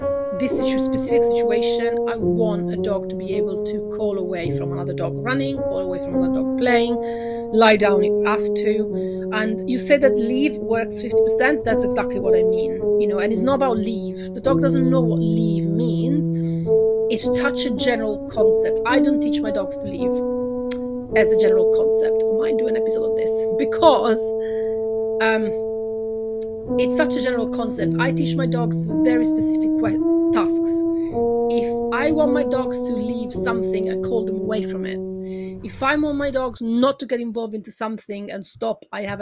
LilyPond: \new Staff \with { instrumentName = "tuba" } { \time 4/4 \tempo 4 = 54 cis'8 c'8 ais4 f8 fis8 gis4 | cis4 cis'8 c'8 ais4 gis4 | fis4 gis4 a8 b8 a8 gis8 | fis4 e2 a8 b8 |
cis'8 a8 d'8 cis'8 b4 a4~ | a1 | b4 e4 dis'4 e'4 | ais4 b4 fis2 | }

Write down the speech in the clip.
this situ- specific situation, I want a dog to be able to call away from another dog running, call away from another dog playing, lie down if asked to. And you say that leave works 50%. That's exactly what I mean. You know, and it's not about leave. The dog doesn't know what leave means. It's such a general concept. I don't teach my dogs to leave as a general concept. I might do an episode on this because um, it's such a general concept. I teach my dogs very specific que- tasks. If I want my dogs to leave something, I call them away from it. If I want my dogs not to get involved into something and stop, I have